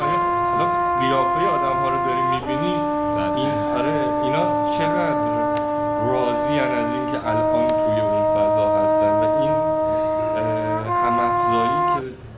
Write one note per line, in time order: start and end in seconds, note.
0.00 2.40 F4
2.44 7.23 D4
7.23 10.83 D#4
10.84 12.01 F4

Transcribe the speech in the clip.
آیا اصلا قیافه آدم ها رو داری می‌بینی؟ این آره اینا چقدر راضی از اینکه الان توی اون فضا هستن و این همافزایی که